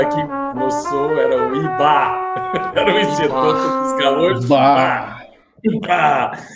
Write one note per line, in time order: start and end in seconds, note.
0.00 0.27 D4
0.27 0.55 C#4
0.57 0.84 D4
0.84 1.08 F4
1.08 1.35 A#4
1.36 1.50 A4
1.50 1.64 G4
1.64 2.74 F#4
2.74 3.29 D4
3.32 4.42 C4